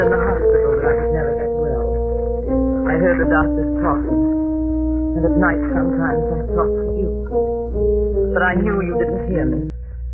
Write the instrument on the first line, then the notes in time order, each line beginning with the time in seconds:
tuba
0.00 A#3
0.40 A3
0.81 A#3
2.47 C4
3.22 D4
4.07 D#4
5.27 D4
5.68 C4
6.08 A#3
6.47 G#3
7.30 A#3
7.73 G#3
8.12 G3
8.51 F3
8.91 A#3
9.31 D#3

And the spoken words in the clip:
in the hospital that I would never get well. I heard the doctors talking. And at night sometimes I talked to you. But I knew you didn't hear me.